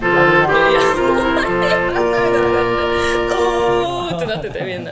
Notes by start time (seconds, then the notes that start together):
0.00 F3 F4 A4 C5
0.46 E3 G4
0.73 A4
0.94 C3 F4 A#4
1.20 E4
1.43 F3 F4 A4
1.92 A#2 A#4 D5
3.36 A#3